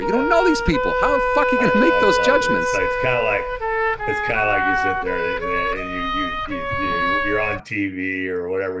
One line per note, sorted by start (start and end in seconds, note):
0.00 0.72 A#4
0.72 3.60 B4
3.60 3.96 A4
3.99 4.34 G#4
4.34 5.05 F#4
5.05 5.40 B4
5.40 5.76 C#5
5.76 6.48 D#5
6.49 7.58 C#5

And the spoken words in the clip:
You don't know these people. How the fuck are you gonna make I those judgments? It. It's, it's kind of like it's kind of like you sit there and, and you, you you you you're on TV or whatever.